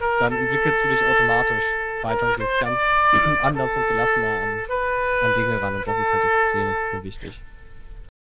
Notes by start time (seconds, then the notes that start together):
0.00 A#4
0.29 A4
2.07 A#4
2.39 C5
2.64 D5
3.55 A4
4.68 B4
5.86 A4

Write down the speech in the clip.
dann entwickelst du dich automatisch weiter und gehst ganz anders und gelassener an an Dinge ran und das ist halt extrem, extrem wichtig.